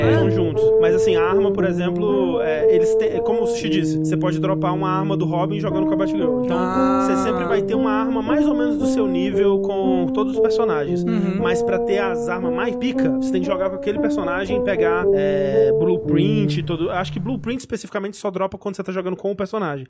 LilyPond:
\new Staff \with { instrumentName = "tuba" } { \time 4/4 \tempo 4 = 116 a,4 a4. g8 f4 | c'8 ais8 a4 ais4 dis4~ | dis2. dis'4 | b4 c'4 b8 g8 c'4 |
d'4 c'4 g4 c'4 | a4 f4 ais2 | b4 c'4 cis'4 d'8 cis'8 | b8 a8 g4 a4 d4 | }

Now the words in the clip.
né? Estão juntos. Mas assim, a arma, por exemplo, é, eles têm. Como o Sushi disse, você pode dropar uma arma do Robin jogando com a Batgirl. Então, Ah. você sempre vai ter uma arma mais ou menos do seu nível com todos os personagens. Uhum. Mas pra ter as armas mais pica, você tem que jogar com aquele personagem e pegar é, blueprint e todo. Acho que blueprint especificamente só dropa quando você tá jogando com o personagem.